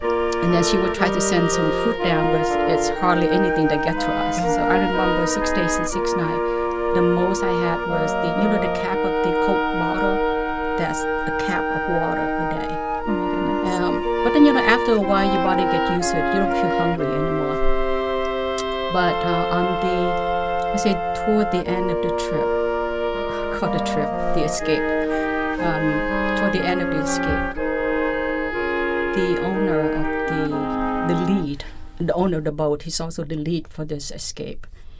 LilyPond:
<<
  \new Staff \with { instrumentName = "flute" } { \time 4/4 \tempo 4 = 61 d''4 dis''4 f''4 g''4 | f''4 dis''4 d''2 | dis''4 fis''2 g''4~ | g''8. gis''8 ais''2 g''8.~ |
g''16 f''4 e''2 f''8.~ | f''2 d''2 | dis''2 c''4 cis''4 | c''4 ais'2 gis'4 | }
  \new Staff \with { instrumentName = "oboe" } { \time 4/4 ais'1 | b'8 ais'4 gis'8 ais'2~ | ais'1~ | ais'2~ ais'16 d''4 c''8 ais'16~ |
ais'16 gis'8 ais'8 c''2~ c''8.~ | c''2 ais'2~ | ais'4 gis'8 g'8 gis'4. g'8 | gis'2~ gis'8 g'8 dis'4 | }
  \new Staff \with { instrumentName = "clarinet" } { \time 4/4 f'4 g'4 f'4 dis'4~ | dis'8 d'8 dis'4 f'2 | ais4 dis'2.~ | dis'4~ dis'16 f'2 e'8.~ |
e'16 f'4 g'2 a'8.~ | a'2 f'2 | ais4 dis'2 cis'4 | dis'4 f'4 dis'8. cis'16 c'4 | }
  \new Staff \with { instrumentName = "bassoon" } { \time 4/4 ais8 a8 g8 f8 dis8 d8 dis4 | gis8 ais8 b4 ais2 | fis8 f8 dis2. | dis'4~ dis'16 d'4 ais4 c'8.~ |
c'16 cis'4 c'2 f8.~ | f2 ais4. gis8 | g8 f8 dis4 gis8 g8 f4 | dis4 cis4 dis4 gis,4 | }
>>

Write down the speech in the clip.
and then she would try to send some food down, but it's, hardly anything that get to us. Yeah. So I remember six days and six nights. The most I had was the you know the cap of the Coke bottle. That's a cap of water a day. Oh my goodness. Um, but then you know, after a while, your body get used to it. You don't feel hungry anymore. But uh, on the, I say toward the end of the trip, called the trip, the escape. Um, toward the end of the escape, the owner of the the lead, the owner of the boat, he's also the lead for this escape.